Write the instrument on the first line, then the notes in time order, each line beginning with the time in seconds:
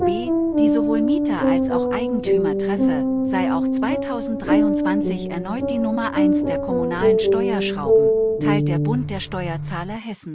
tuba
0.00 F4
0.25 E4
0.52 D4
1.40 C4
1.68 B3
2.25 G3
2.77 C4
3.88 C#4
4.47 D4
5.03 F#3
5.59 C#4
6.14 D4
6.44 C#4
6.68 B3
7.00 A3
7.23 G3
7.85 A3
8.38 D3